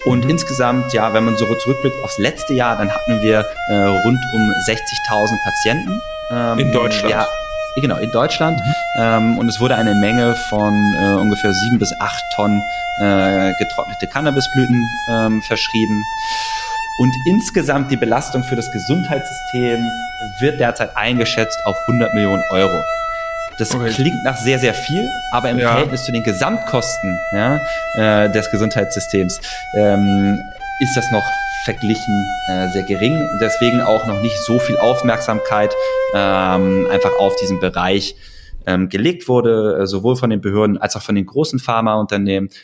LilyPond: \new Staff \with { instrumentName = "violin" } { \time 4/4 \tempo 4 = 51 cis''2 dis''4 f''8 fis''8 | gis''4 dis''2 f''4 | fis''4 gis''8 fis''8 f''2 | fis''8 gis''8 a''2 fis''4~ |
fis''2 e''2 | fis''2 e''2~ | e''4 fis''4 g''4 fis''4 | e''4 d''4 c''4 b'4 | }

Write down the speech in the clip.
Und mhm. insgesamt, ja, wenn man so zurückblickt aufs letzte Jahr, dann hatten wir äh, rund um 60.000 Patienten. Ähm, in Deutschland? Ja, Genau, in Deutschland. Mhm. Ähm, und es wurde eine Menge von äh, ungefähr sieben bis acht Tonnen äh, getrocknete Cannabisblüten ähm, verschrieben. Und insgesamt die Belastung für das Gesundheitssystem wird derzeit eingeschätzt auf 100 Millionen Euro. Das okay. klingt nach sehr, sehr viel, aber im ja. Verhältnis zu den Gesamtkosten ja, äh, des Gesundheitssystems ähm, ist das noch verglichen äh, sehr gering. Deswegen auch noch nicht so viel Aufmerksamkeit ähm, einfach auf diesen Bereich ähm, gelegt wurde, äh, sowohl von den Behörden als auch von den großen Pharmaunternehmen.